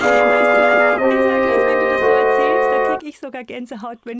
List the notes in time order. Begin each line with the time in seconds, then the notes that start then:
0.00 B3 G#4 D5 F5
0.97 C4 G4 C5 D#5
1.48 A#3
1.99 A3 F#4